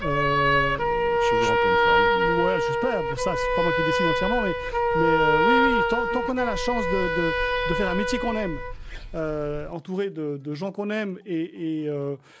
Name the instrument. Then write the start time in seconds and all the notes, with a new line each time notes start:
oboe
0.00 C#5
0.78 A#4
3.17 B4
4.72 A#4
6.36 B4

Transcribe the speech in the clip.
Euh, je- Toujours en pleine forme. Ouais, j'espère. Bon, ça, c'est pas moi qui décide entièrement, mais, mais euh, oui, oui, tant, tant qu'on a la chance de, de, de faire un métier qu'on aime, euh, entouré de, gens qu'on aime euh,